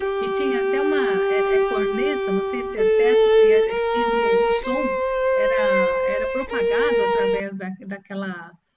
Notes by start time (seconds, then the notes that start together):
0.00 G4
2.77 A4
3.69 A#4
4.62 C5
6.49 A#4